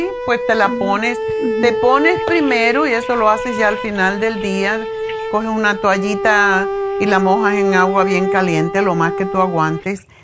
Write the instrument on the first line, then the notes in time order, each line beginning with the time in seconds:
violin
0.00 B4
0.97 A4
2.90 B4
3.94 A4
5.88 G4